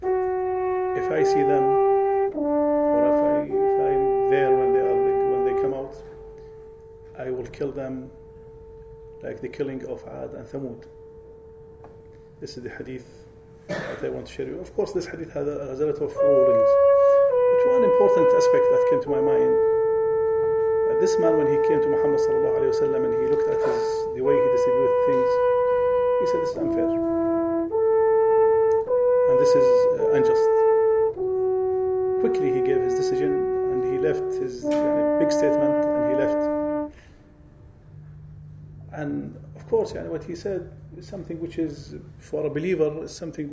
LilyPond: \new Staff \with { instrumentName = "horn" } { \time 4/4 \tempo 4 = 52 fis'4 g'4 d'4 g'4~ | g'4 a'2.~ | a'1~ | a'2 cis''4 b'4~ |
b'8 a'2.~ a'8~ | a'4 b'2 e'4 | a'4 b'4 a'4 fis'4~ | fis'2 d'2 | }